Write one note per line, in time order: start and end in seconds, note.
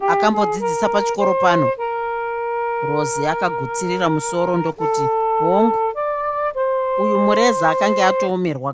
0.00 0.29 G4
0.29 0.59 G#4
0.59 1.17 A#4
1.17 1.77 C5
1.77 4.74 A#4
4.77 5.94 A4
5.94 6.53 D5
6.53 8.30 C5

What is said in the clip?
akambodzidzisa pachikoro pano. Rozi akagutsirira musoro ndokuti hongu uyu mureza akanga atoomerwa